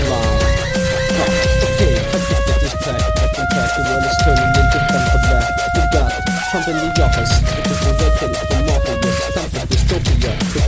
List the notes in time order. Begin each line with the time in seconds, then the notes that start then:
0.00 C#5
0.67 C5
2.01 C#5
2.71 D#5
3.36 F5
6.04 F#5
6.71 F5
7.42 D#5
8.75 C#5